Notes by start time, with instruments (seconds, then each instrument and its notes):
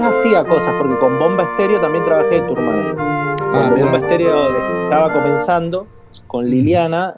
0.00 tuba A3, trombone C4, horn C5, trumpet F5
0.43 tuba F3, trombone F4, horn A4, trumpet D#5
0.87 tuba A#3, horn A#4, trumpet D5
1.91 tuba G#3
2.11 tuba G3, trombone A#3
2.34 tuba F3
2.54 tuba D#3, trombone G4, trumpet D#5
2.96 tuba D3, trombone F4, trumpet F5
3.20 horn G#4
3.38 tuba G3, horn G4, trumpet A#4
3.61 trombone D4
3.80 tuba C4, trombone D#4, trumpet C5
3.99 tuba A#3, trombone D4, trumpet D5
4.20 tuba A3, trombone C4, horn F4, trumpet D#5
4.45 tuba G3, horn G4
4.65 tuba F3, horn A4
5.07 tuba A#3, trombone D4, horn A#4, trumpet F5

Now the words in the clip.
hacía cosas, porque con Bomba Estéreo también trabajé de tour manager. Ah, Cuando Bomba Estéreo estaba comenzando con Liliana